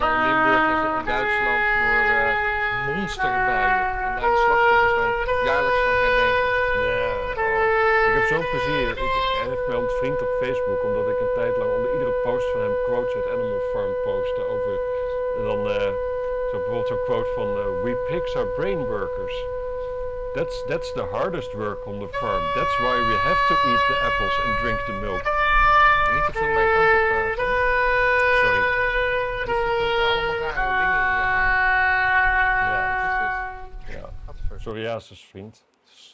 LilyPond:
\new Staff \with { instrumentName = "oboe" } { \time 4/4 \tempo 4 = 57 dis'4 gis'2 fis'4 | ais'4 b'2 a'4 | b'8 c''8 b'2.~ | b'1~ |
b'1~ | b'4 cis''2. | d''4 a'4 b'2 | ais'4 fis'2. | }